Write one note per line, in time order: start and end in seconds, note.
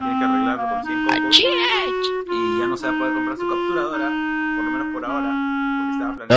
0.00 0.56 C4
0.56 0.83 A#3
0.83 1.39 D#4
1.41 1.68 F4
1.68 2.24 F#4
2.25 2.78 F4
2.78 3.34 D#4
3.36 3.89 F4
3.89 5.02 D#4
5.05 6.17 C#4